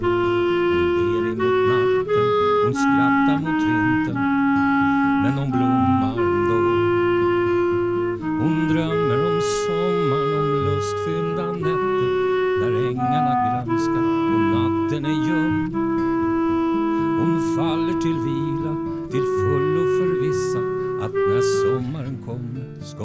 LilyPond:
\new Staff \with { instrumentName = "clarinet" } { \time 4/4 \tempo 4 = 88 f'2 fis'4 gis'4 | cis'4 dis'4 cis'2 | c'4 f'2. | dis'4 gis'2.~ |
gis'4 fis'2 b4 | e'2 dis'4 e'4~ | e'1 | fis'2. g'4 | }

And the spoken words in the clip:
Hon ler emot natten, hon skrattar mot vintern men hon blommar ändå. Hon drömmer om sommaren, om lustfyllda nätter när ängarna grönskar och natten är ljum. Hon faller till vila, till fullo förvissad att när sommaren kommer ska